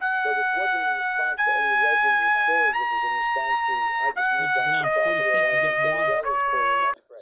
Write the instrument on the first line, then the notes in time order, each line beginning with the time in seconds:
trumpet
0.00 F#5
1.37 G#5
2.73 A#5
4.16 F#5
4.83 D#5
6.24 C#5